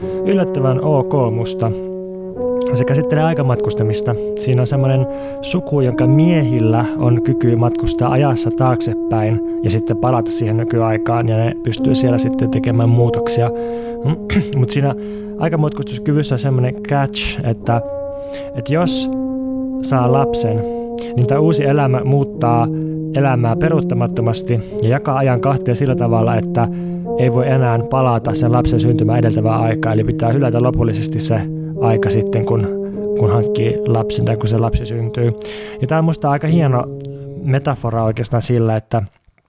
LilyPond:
\new Staff \with { instrumentName = "tuba" } { \time 4/4 \tempo 4 = 51 fis2 b4 gis4 | cis'4 dis'4 e'2~ | e'2 c'4 ais4 | gis2. cis'4 |
c'4 ais4 gis4 dis4 | f8 fis8 gis8 fis8 f4 ais4 | dis2. g4 | gis2. cis4 | }